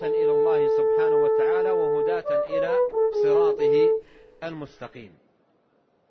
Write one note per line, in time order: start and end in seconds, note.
0.00 2.24 A4
2.24 2.46 D5
2.49 2.66 C#5
2.66 2.89 B4
2.92 3.11 A4
3.11 3.57 G#4
3.57 4.03 A4